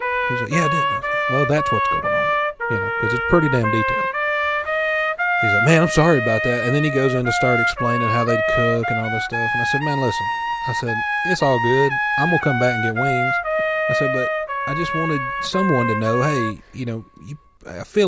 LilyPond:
\new Staff \with { instrumentName = "trumpet" } { \time 4/4 \tempo 4 = 116 b'4 cis''4 d''4 cis''4 | d''4 ais'2 c''4 | d''4 dis''4 f''4 dis''4~ | dis''2 f''4 cis''4 |
dis''4 f''8 fis''8 gis''4 ais''4~ | ais''4 gis''4 ais''4 gis''4 | fis''4 f''4 dis''2 | cis''2 c''4 cis''4 | }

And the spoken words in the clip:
He's like, Yeah, I did. I was like, Well, that's what's going on, you know, because it's pretty damn detailed. He's like, Man, I'm sorry about that. And then he goes in to start explaining how they'd cook and all this stuff. And I said, Man, listen, I said, It's all good. I'm going to come back and get wings. I said, But I just wanted someone to know, hey, you know, you, I feel